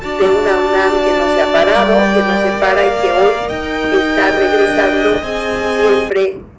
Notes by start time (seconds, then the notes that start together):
0.00 D4 F#4 D5 A5
1.74 G3 A#4 G5
2.62 A#3 F5
3.48 D#4 D#5 G5
4.37 D4
5.22 C4 G#4 G#5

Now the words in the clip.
de una UNAM que no se ha parado, que no se para y que hoy está regresando siempre